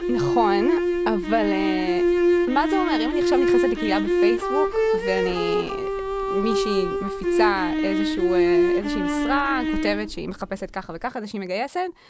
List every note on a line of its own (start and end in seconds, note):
0.00 1.23 F4
1.23 1.86 D#4
1.86 2.48 F4
2.48 3.11 D#4
3.11 3.75 F4
3.76 4.05 D#4
4.05 4.37 F4
4.40 4.72 G4
4.72 5.00 A4
5.00 5.32 A#4
5.34 5.66 G#4
5.68 7.23 G4
7.23 7.54 F4
7.54 8.18 D#4
8.18 8.81 F4
8.83 9.43 D4
9.43 10.06 D#4